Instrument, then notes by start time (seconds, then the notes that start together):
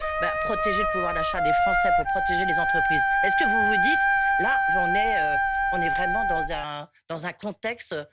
flute
0.00 D#5
1.35 F5
2.04 G5
6.47 G#5